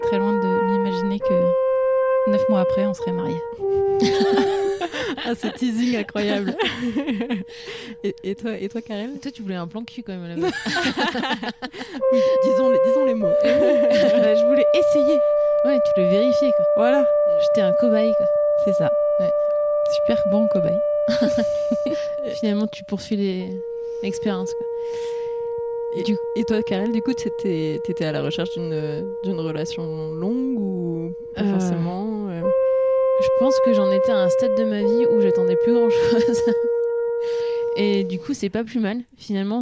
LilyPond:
\new Staff \with { instrumentName = "horn" } { \time 4/4 \tempo 4 = 50 ais'4 c''4. ais'8 g'4 | ais'1~ | ais'2 c''4 d''4~ | d''1~ |
d''2.~ d''8 ais'8~ | ais'1~ | ais'2. c''4~ | c''4 ais'2. | }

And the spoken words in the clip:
très loin de m'imaginer que neuf mois après, on serait mariés. Ah, ce teasing incroyable. et, et toi, et toi, Karel Toi, tu voulais un plan cul quand même là-bas. Oui, disons les, disons les mots. Euh, je voulais essayer. ouais, tu le vérifiais quoi. Voilà, J'étais un cobaye quoi. c'est ça. Ouais. Super bon cobaye. Finalement, tu poursuis les- l'expérience quoi. Et, et toi, Karel, du coup, t'étais étais à la recherche d'une d'une relation longue ou pas Euh, forcément euh, Je pense que j'en étais à un stade de ma vie où j'attendais plus grand chose. Et du coup, c'est pas plus mal. Finalement,